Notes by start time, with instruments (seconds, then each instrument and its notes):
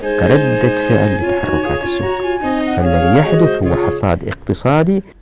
0.00 tuba G#3, viola D#4, clarinet C5, flute G#5
1.20 tuba C#4, viola F4, clarinet C#5
1.43 tuba D#4, viola F#4
1.62 tuba F4, viola G#4
1.81 tuba C#4, viola F4
2.01 tuba F#4, viola F#4, flute A#5
2.21 viola F4, flute G#5
2.40 tuba C4, viola D#4, clarinet D#5
2.65 flute F#5
2.79 tuba C#4, viola G#4, clarinet C#5, flute F5
3.22 tuba G#3, viola F#4, flute D#5
3.43 clarinet C5
3.62 tuba C#3, viola F4, clarinet G#4, flute C#5